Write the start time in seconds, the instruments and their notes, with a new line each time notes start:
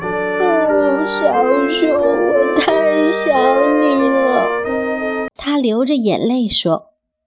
0.00 tuba F#3, trombone D4, horn A4, trumpet D5
0.68 tuba G3, horn G4, trumpet A#4
1.32 tuba A3, trombone C4, horn F4, trumpet C5
2.00 trombone A#3, tuba A#3, trumpet D5
2.32 tuba A3, trombone C4
2.66 tuba G3, trombone G4, horn A#4, trumpet D#5
3.31 tuba A3, trombone F4, horn C5
3.97 tuba A#3, horn A#4, trumpet D5
4.62 tuba C4, trombone D#4, trumpet D#5
4.99 horn A4